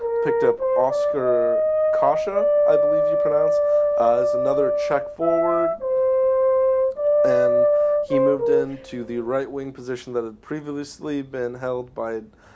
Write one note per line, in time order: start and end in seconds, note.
0.00 0.58 A#4
0.58 0.87 C5
0.88 1.17 D5
1.18 2.32 D#5
2.32 5.20 D5
5.20 5.78 E5
5.80 6.95 C5
6.95 8.09 D5
8.09 8.38 C5
8.39 8.67 A#4